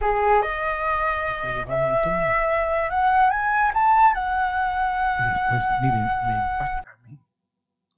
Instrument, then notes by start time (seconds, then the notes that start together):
flute
0.01 G#4
0.42 D#5
1.68 E5
2.89 F#5
3.30 G#5
3.74 A5
4.14 F#5